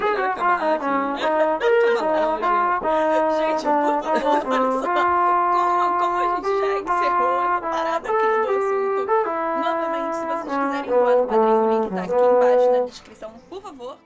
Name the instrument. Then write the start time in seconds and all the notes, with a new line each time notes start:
trombone
0.00 G#4
0.16 F#4
0.40 F4
0.60 D#4
0.80 C#4
1.22 D#4
1.61 A#4
2.00 D#4
2.41 F4
2.83 D#4
3.63 D4
4.05 D#4
4.23 D4
4.44 C4
4.84 F4
6.42 G4
6.87 F4
7.62 E4
8.07 A4
8.47 G4
9.07 A4
9.25 E4
10.46 C#4
10.87 B3
11.30 A3
11.89 F#3
12.07 B3